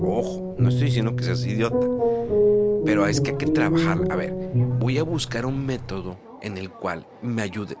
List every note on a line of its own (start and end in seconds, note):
0.00 0.57 F#3
0.59 1.70 B2
1.70 1.98 B3
1.98 2.27 A#3
2.28 2.80 G#3
2.80 3.08 D#3
3.13 3.41 C#3
3.42 3.68 D#3
3.68 3.96 E3
3.97 4.53 F#3
4.53 5.09 B2